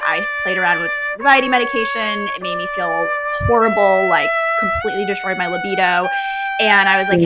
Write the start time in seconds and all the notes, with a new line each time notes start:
0.00 D5
1.19 C#5
2.41 D5
3.60 E5
4.81 F#5
6.02 G5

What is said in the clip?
I played around with anxiety medication. It made me feel horrible like completely destroyed my libido. And I was like, Mm.